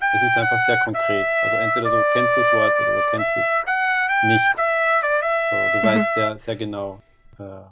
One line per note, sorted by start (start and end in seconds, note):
0.00 0.42 G5
0.42 0.87 F#5
0.93 1.84 E5
1.84 3.18 D5
3.18 3.63 E5
3.66 4.08 F#5
4.08 4.54 G5
4.57 5.02 E5
5.02 5.22 D5
5.22 6.35 E5